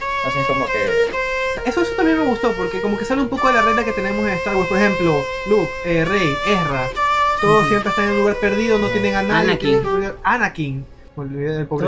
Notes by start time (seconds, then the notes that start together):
0.00 C#5
0.67 C5
0.88 A#4
1.12 C5
1.57 A#4
3.37 D5
3.81 C5
6.04 D5
6.72 C5
6.95 D5
7.37 D#5
7.85 D5
8.08 C5
8.30 B4
9.64 A4
9.84 G4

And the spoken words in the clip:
Entonces es como que... Eso, eso también me gustó, porque como que sale un poco de la regla que tenemos en Star Wars. Por ejemplo, Luke, eh, Rey, Ezra, todos siempre están en un lugar perdido, no tienen a nadie. Anakin. tienen que estudiar. Anakin. Me olvidé del pobre.